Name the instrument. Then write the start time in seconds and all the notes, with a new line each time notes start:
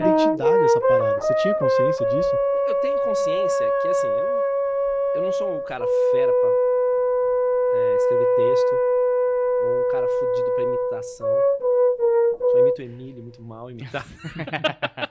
horn
0.00 D#4
0.41 A#4
0.81 C5
0.99 C#5
1.20 D#5
1.60 C5
1.97 C#5
5.79 B4
11.19 C#5
11.60 B4
11.98 A#4
12.40 B4